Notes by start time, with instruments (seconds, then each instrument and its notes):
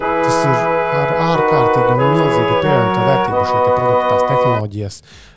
0.00 bassoon E3, trombone E4, saxophone G#4, clarinet B4
1.32 bassoon D#3, trombone F#4, saxophone B4
1.97 bassoon E3, trombone G#4, clarinet C#5
2.62 bassoon F#3, trombone F#4, saxophone A#4
3.28 bassoon B3, saxophone B4, clarinet D#5